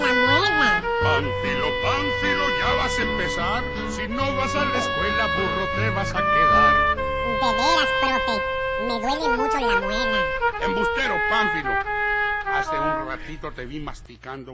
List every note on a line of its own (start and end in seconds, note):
0.00 0.41 B4
0.41 0.82 G#4
0.82 1.22 A#4
1.22 4.07 B4
4.09 6.14 C#5
6.14 6.96 D5
6.96 9.20 C5
9.21 9.37 A#4
9.37 9.57 A4
9.60 9.81 A#4
9.81 10.40 C5
10.40 10.50 A#4
10.53 10.60 G#4
10.60 11.01 A#4
11.03 11.63 G#4
11.63 11.83 G4
11.84 12.45 G#4
12.45 12.65 G4
12.65 13.06 D#4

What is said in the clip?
la muela. Pánfilo, Pánfilo, ya vas a empezar. Si no vas a la escuela, burro, te vas a quedar. De veras, profe. Me duele mucho la muela. Embustero, Pánfilo. Hace un ratito te vi masticando